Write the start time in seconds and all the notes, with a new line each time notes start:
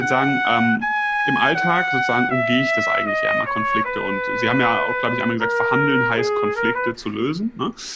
0.00 F#5
0.80 G#5
1.54 F#5
2.30 E5
3.06 D#5
3.45 C#5
3.84 B4
5.40 A#4
6.17 G#4
6.56 A#4
6.74 B4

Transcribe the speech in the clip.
jetzt sagen, ähm, im Alltag sozusagen umgehe ich das eigentlich ja immer Konflikte und Sie haben ja auch, glaube ich, einmal gesagt, verhandeln heißt Konflikte zu lösen. Ne?